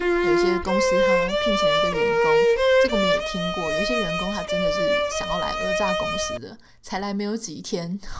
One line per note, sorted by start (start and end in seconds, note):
0.00 0.63 F4
0.67 1.29 C5
1.29 1.92 D5
1.93 2.56 A#4
2.56 2.88 C5
2.89 3.19 D5
3.19 4.47 D#5
4.48 5.11 D5
5.11 6.37 D#5